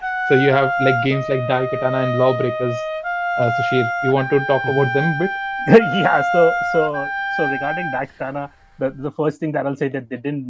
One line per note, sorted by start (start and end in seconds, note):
0.00 0.50 F#5
0.50 1.06 F5
1.09 3.03 D#5
3.03 4.14 F5
4.14 5.78 G5
5.78 6.89 F5
6.92 8.03 G5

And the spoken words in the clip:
So you have like games like Daikatana and Lawbreakers. Uh, Sushir, you want to talk mm-hmm. about them a bit? yeah. So so so regarding Daikatana, the the first thing that I'll say that they didn't